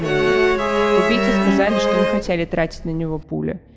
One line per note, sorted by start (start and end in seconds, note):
0.00 0.55 A3
0.00 0.59 F#4
0.00 1.68 C#5
0.00 0.57 F#5
0.55 1.10 G#3
0.55 1.14 G#4
0.55 1.68 E5
1.12 1.67 G3
1.12 1.41 A#4
1.41 1.64 C#4
1.64 2.22 G#3
1.64 2.19 G#4
1.64 2.23 C5
1.64 2.23 D#5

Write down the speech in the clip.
не умер. Убийцы сказали, что не хотели тратить на него пули,